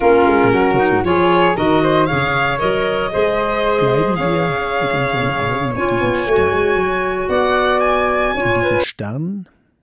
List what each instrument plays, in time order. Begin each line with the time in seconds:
0.00 tuba A#3, clarinet C#4, flute F4, violin A#4
0.26 tuba G#3
0.51 tuba F#3, flute F#4
0.76 clarinet D#4
1.03 tuba F3, clarinet F4, flute G#4, violin C#5
1.55 tuba D#3, clarinet F#4, flute A#4, violin D#5
1.82 flute C5
2.06 tuba C#3, clarinet G#4, flute C#5, violin F5
2.58 tuba F#3, clarinet A#4, violin D#5
3.11 tuba G#3, clarinet G#4, flute C5
4.15 tuba C#4, flute C#5, violin F5
5.21 tuba C#3
5.75 tuba C#4, clarinet F4, violin G#5
6.00 tuba B3
6.26 tuba A3, clarinet F#4
6.51 tuba G#3
6.75 tuba F#3
7.28 tuba B3, flute D5, violin F#5
7.79 violin G#5
8.34 tuba C#4, clarinet F4, flute C#5
8.62 flute B4